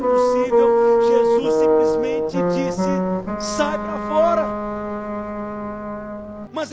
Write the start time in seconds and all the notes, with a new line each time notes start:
0.00 B3
0.49 A#3
1.41 D#3
2.32 F3
2.76 F#3
3.26 G#3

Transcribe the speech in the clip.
possível. Jesus simplesmente disse: sai para fora. Mas